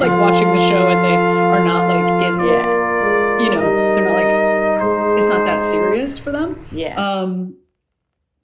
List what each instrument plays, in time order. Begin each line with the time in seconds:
0.00 tuba F3, trombone F4, horn A4, trumpet F5
2.38 tuba A#3, horn A#4, trumpet D5
3.00 tuba G#3
3.58 tuba G3, trombone D#4, trumpet D#5
4.79 tuba G#3, horn G#4, trumpet C5